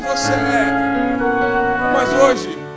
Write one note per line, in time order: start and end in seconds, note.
0.00 1.18 C#4
0.00 1.77 C#4
0.00 1.18 G#4
0.00 1.18 F5
1.18 1.76 A#3
1.18 2.33 F#4
1.18 1.77 F#5
1.76 2.33 B3
1.76 2.06 B3
1.76 2.05 D#5
2.05 2.33 C#4
2.05 2.33 E5